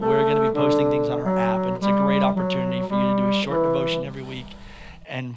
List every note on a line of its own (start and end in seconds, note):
0.00 0.53 A3
0.53 1.23 D3
1.24 1.80 F#3
1.80 2.34 G3
2.34 2.89 F#3
2.89 3.45 G3
3.49 4.05 E3